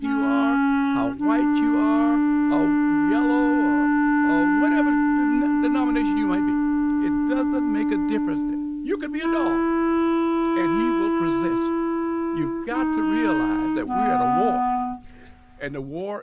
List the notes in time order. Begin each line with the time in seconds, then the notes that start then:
0.00 C#4
1.16 D4
9.20 E4
12.70 D#4
13.85 B3